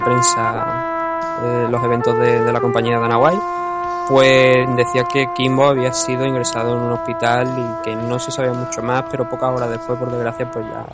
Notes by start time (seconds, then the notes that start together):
0.00 F4
0.57 E4
1.72 F4
2.00 A4
2.57 G4
2.85 F4
5.74 E4